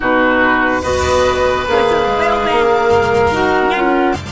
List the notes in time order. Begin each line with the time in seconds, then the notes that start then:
0.00 B2 D#4 F#4 B4
0.82 B3 F#4 B4 D#5
1.67 A#3 G#4 F5
2.06 G#3
2.50 A#3 A#4
3.31 D#4 F#4 F#5
3.74 C#4 F4